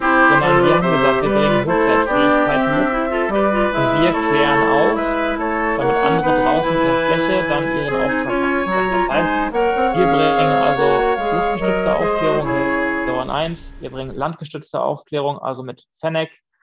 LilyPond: <<
  \new Staff \with { instrumentName = "flute" } { \time 4/4 \tempo 4 = 145 c''4. d''8 e''4 d''4 | c''4 d''4 e''2 | d''4 e''4 cis''2 | e''4 cis''4 fis''2 |
gis''1~ | gis''4 ais''4 gis''4 fis''4 | f''2 fis''4 f''4 | dis''2 cis''2 | }
  \new Staff \with { instrumentName = "oboe" } { \time 4/4 g'4 a'8 b'8 c''4 b'4 | a'4 g'2~ g'8 a'8 | b'2 a'2 | b'4 a'4 cis''4 b'4~ |
b'2. gis'4 | cis''2 c''4 cis''4~ | cis''1~ | cis''4 c''4 gis'2 | }
  \new Staff \with { instrumentName = "clarinet" } { \time 4/4 e'4 f'4 g'4. f'8 | e'4 d'4 c'8 d'8 e'8 f'8 | g'8 f'8 e'2.~ | e'2~ e'8 cis'8 dis'4 |
e'2. gis'8 dis'8 | f'4 fis'8 f'8 dis'4 ais'4 | gis'2 fis'4 gis'4 | ais'4 gis'8 fis'8 e'2 | }
  \new Staff \with { instrumentName = "bassoon" } { \time 4/4 c'4 f4 c4 g4 | a4 b4 c'2 | g4 gis4 a2 | gis4 a4 ais4 b4 |
e2. c'4 | cis'4 fis4 gis4 ais8 c'8 | cis'4 c'4 ais4 gis4 | fis4 gis4 cis2 | }
>>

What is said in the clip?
sondern wir haben gesagt, wir bringen Hochwertfähigkeiten mit und wir klären auf, damit andere draußen in der Fläche dann ihren Auftrag machen können. Das heißt, wir bringen also luftgestützte Aufklärung, Heron 1, wir bringen landgestützte Aufklärung, also mit FENEC,